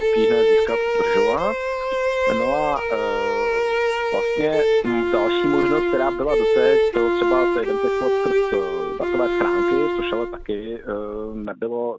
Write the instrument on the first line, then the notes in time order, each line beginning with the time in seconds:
violin
0.00 A4
0.67 A#4
1.38 C5
2.75 A#4
4.52 A4
4.84 F4
6.28 A4
6.93 F4
7.64 G4
9.00 F4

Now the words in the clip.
obtížné získat, udržovat. No a e, vlastně hm, další možnost, která byla doteď, bylo třeba se identifikovat skrz eh, datové schránky, což ale taky eh, nebylo,